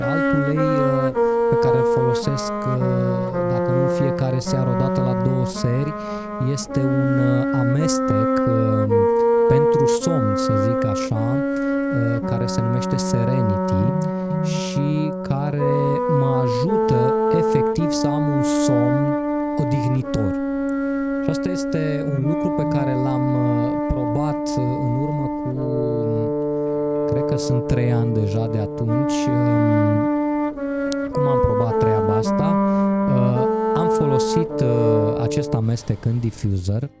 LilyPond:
\new Staff \with { instrumentName = "bassoon" } { \time 4/4 \tempo 4 = 54 cis'8 c'8 ais4 gis8 fis8 f4 | fis4 gis4 cis'4 c'4 | ais4 c'4 cis'4 fis4~ | fis2 b4 a4 |
d'2 cis'2 | d'2. d4~ | d2 d'4. cis'8 | b8 a8 g4 a4 d4 | }